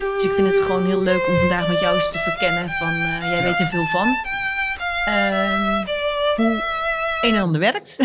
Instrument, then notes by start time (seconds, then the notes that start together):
violin
0.00 G4
1.05 C5
1.58 D5
2.13 E5
2.37 F5
2.67 G5
3.20 F5
3.71 A5
4.24 G5
4.79 F5
5.31 E5
5.86 D5
6.38 E5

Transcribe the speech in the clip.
Dus ik vind het gewoon heel leuk om vandaag met jou eens te verkennen van... jij ja. weet er veel van. Um, hoe een en ander werkt.